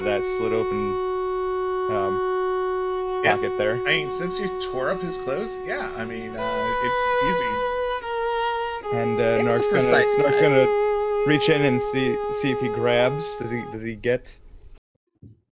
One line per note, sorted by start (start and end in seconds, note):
0.00 6.37 F#4
6.37 8.01 B4
8.01 8.82 A#4
8.82 13.75 G#4